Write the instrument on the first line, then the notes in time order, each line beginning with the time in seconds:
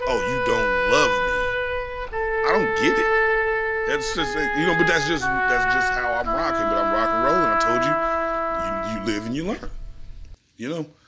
oboe
0.00 B4
2.12 A4
4.17 G#4
5.20 F#4
6.24 E4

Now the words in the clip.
Oh, you don't love me. I don't get it. That's just you know, but that's just that's just how I'm rocking. But I'm rock and rolling. I told you, you you live and you learn. You know,